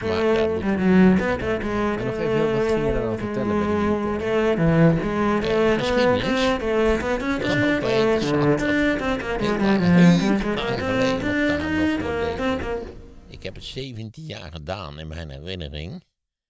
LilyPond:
\new Staff \with { instrumentName = "cello" } { \time 4/4 \tempo 4 = 150 a4. g8 fis4 b8 a8 | gis4 a2. | gis2~ gis8 a4 e8~ | e8 gis4 a4 b4 c'8~ |
c'8 a4 b8 cis'8 d'4 a8~ | a8 d4 d'4 c'8 ais8 gis8 | g8 f4 g8 gis8 ais8 c'4 | d'4 dis'4 ais4 c'8 ais8 | }